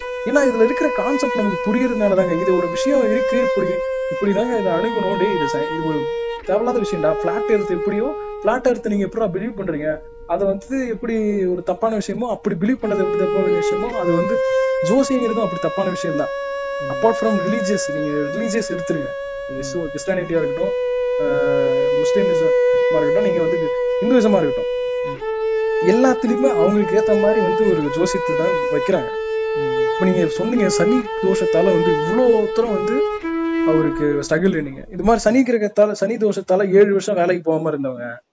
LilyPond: \new Staff \with { instrumentName = "violin" } { \time 4/4 \tempo 4 = 56 b'2 c''2 | ais'2 gis'2 | ais'1 | gis'4 c''4 cis''2~ |
cis''2. b'4~ | b'2.~ b'8 a'8~ | a'8 gis'8 a'4 b'4 a'4~ | a'8 gis'8 a'4. gis'8 e'4 | }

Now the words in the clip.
ஏன்னா இதுல இருக்கிற கான்செப்ட் நமக்கு புரியறதுனால தாங்க இது ஒரு விஷயம் இருக்கு. இப்படி இப்படிதாங்க இதை அணுகணும் டே இது இது ஒரு தேவையில்லாத விஷயம்டா. பிளாட் எர்த் எப்படியோ பிளாட் எர்த் நீங்க எப்படி பிலீவ் பண்றீங்க? அதை வந்து எப்படி ஒரு தப்பான விஷயமோ அப்படி பிலீவ் பண்றது எப்படி தப்பான விஷயமோ அது வந்து ஜோசியங்கிறதும் அப்படி தப்பான விஷயம் தான். அப்பார்ட் ஃப்ரம் ரிலீஜியஸ் நீங்க ரிலீஜியஸ் எடுத்துருங்க கிறிஸ்டானிட்டியா இருக்கட்டும் முஸ்லீமிசமா இருக்கட்டும் நீங்க வந்து இந்துவிசமா இருக்கட்டும். எல்லாத்துலயுமே அவங்களுக்கு ஏத்த மாதிரி வந்து ஒரு ஜோசியத்தை தான் வைக்கிறாங்க. இப்ப நீங்க சொன்னீங்க சனி தோஷத்தால வந்து இவ்வளோ தூரம் வந்து அவருக்கு ஸ்ட்ரகிள் நீங்க இது மாதிரி சனி கிரகத்தால சனி தோஷத்தால ஏழு வருஷம் வேலைக்கு போகாம இருந்தவங்க.